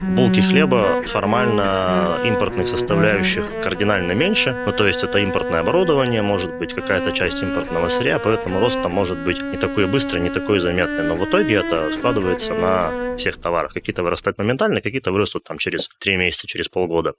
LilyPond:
\new Staff \with { instrumentName = "cello" } { \time 4/4 \tempo 4 = 145 fis2 b8 ais8 gis4 | ais8 fis8 b4 b,4 e8 fis8 | gis8 a8 b2.~ | b1~ |
b8 c'4 cis'4 b4 ais8~ | ais8 c'4 cis'2~ cis'8~ | cis'2 d'4 dis'4 | e'8 dis'8 cis'8 b8 a4 b4 | }